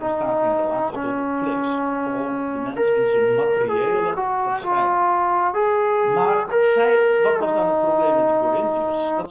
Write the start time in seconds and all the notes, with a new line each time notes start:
0.00 D#4
0.94 C#4
2.76 A#4
3.68 G#4
4.16 F#4
4.62 F4
5.54 G#4
6.51 A#4
7.40 D#4